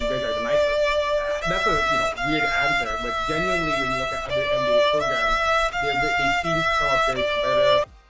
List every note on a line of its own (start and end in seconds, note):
0.00 1.41 D5
1.41 2.13 E5
2.16 2.85 F5
2.85 4.28 E5
4.29 5.00 D5
5.00 5.71 E5
5.72 6.43 F5
6.43 7.14 E5
7.16 7.84 D5